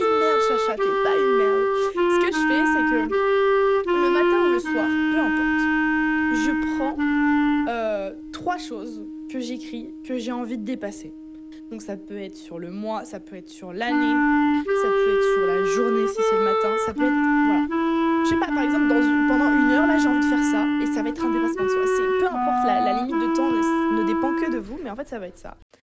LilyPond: \new Staff \with { instrumentName = "clarinet" } { \time 4/4 \tempo 4 = 78 a'4 g'4. f'8 dis'4 | g'4 f'4 dis'2~ | dis'4 d'4 dis'2~ | dis'1~ |
dis'2 d'4 g'4~ | g'4 a'4 d'4 e'4 | d'2.~ d'8 e'8 | fis'4 b4 e'2 | }